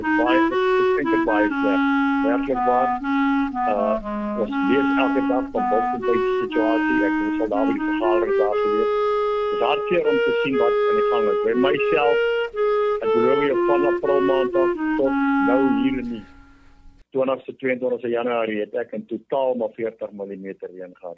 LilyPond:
\new Staff \with { instrumentName = "clarinet" } { \time 4/4 \tempo 4 = 120 dis'8 e'8 fis'4 e'8 dis'8 cis'4~ | cis'4 b4 cis'4 b8 a8 | gis4 cis'2 b4 | fis'4 dis'2 cis'8 dis'8 |
f'8 g'8 gis'2. | ais'4 gis'2 fis'8 gis'8 | ais'4 gis'4 a'4 f'4 | fis'4 f'8 dis'8 cis'2 | }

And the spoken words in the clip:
Dit is baie dit is eintlik baie sleg. Werklik waar. Uh ons lees elke dag van Bultfontein se situasie. Ek ons sal daar by die vergaderings daar gewees. Dit is hartseer om te sien wat aan die gang is. By myself ek belowe jou van April maand af tot nou hier in die 20ste 22ste Januarie het ek in totaal maar 40 mm reën gehad.